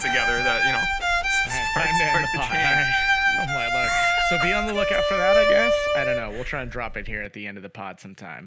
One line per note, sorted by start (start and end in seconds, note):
0.00 1.00 G5
1.00 1.23 F5
1.23 1.48 G5
1.49 2.49 A5
2.49 3.47 G5
3.47 4.72 F5
4.75 6.25 D5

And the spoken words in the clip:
together. That you know. All right, spark- time to end spark the pod. All right. Oh my lord. So be on the lookout for that, I guess. I don't know. We'll try and drop it here at the end of the pod sometime.